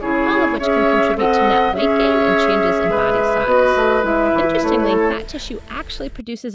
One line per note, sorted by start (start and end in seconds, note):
0.00 0.58 C#3
0.00 0.59 E4
0.00 0.58 G#4
0.00 0.58 C#5
0.58 1.16 C#4
0.58 1.15 G#4
0.58 1.16 C#5
0.58 1.17 E5
1.15 1.74 C4
1.15 1.72 A4
1.15 1.76 D#5
1.15 1.73 F#5
1.73 2.87 C#4
1.73 3.45 G#4
1.73 2.90 C#5
1.73 3.46 E5
2.87 3.45 G#3
2.87 4.89 B4
3.45 3.74 B3
3.45 4.02 F#4
3.45 4.04 D#5
3.76 4.03 A3
4.02 4.32 G#3
4.02 5.17 E4
4.02 4.63 E5
4.33 4.62 E3
4.62 5.20 A3
4.62 5.21 C#5
4.89 5.18 A4